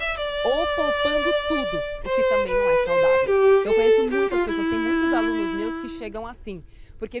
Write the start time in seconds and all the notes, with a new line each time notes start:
0.00 E5
0.16 D5
2.05 C5
2.47 B4
2.86 C5
3.26 G4
3.66 A4
4.11 G4
4.30 F4
4.48 E4